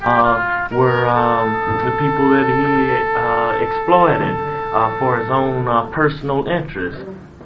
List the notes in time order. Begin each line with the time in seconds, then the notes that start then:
0.00 G4
0.23 F4
0.70 A#4
1.14 A4